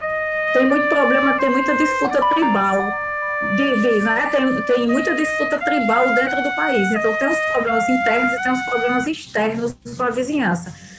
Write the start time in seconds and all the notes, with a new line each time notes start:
0.00 D#5
0.69 D5
1.38 C5
2.10 D5
4.87 D#5
5.60 F5
6.26 F#5
6.95 D#5
7.66 F5
8.36 F#5